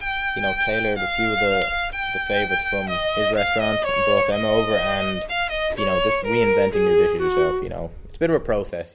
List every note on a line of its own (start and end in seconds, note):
0.00 0.95 G5
0.95 1.91 F5
1.92 2.87 G5
2.87 3.35 D#5
3.36 3.60 F5
3.60 3.83 D#5
3.83 4.31 C#5
4.31 5.27 D#5
5.29 5.49 F5
5.49 5.73 D#5
5.77 6.23 C#5
6.23 6.71 A#4
6.72 7.18 G#4
7.18 7.66 F#4